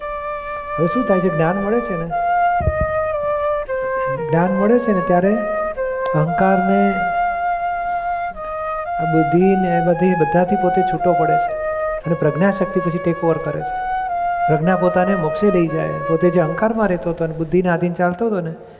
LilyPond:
\new Staff \with { instrumentName = "flute" } { \time 4/4 \tempo 4 = 115 d''1 | f''4 dis''4 d''4 c''4 | ais'8 c''8 cis''4 dis''4 c''4 | f''1 |
dis''4 f''4 fis''4 gis''4 | fis''4 f''4 dis''4 cis''4~ | cis''2 fis''4 f''4 | dis''2 cis''2 | }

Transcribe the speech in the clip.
હવે શું થાય છે? જ્ઞાન મળે છે ને? જ્ઞાન મળે છે ને ત્યારે અહંકારને આ બુદ્ધિને એ બધી બધાથી પોતે છૂટો પડે છે. અને પ્રજ્ઞાશક્તિ પછી ટેક ઓવર કરે છે. પ્રજ્ઞા પોતાને મોક્ષે લઈ જાય. પોતે જે અહંકારમાં રહેતો હતો અને બુદ્ધિને આધીન ચાલતો હતો ને,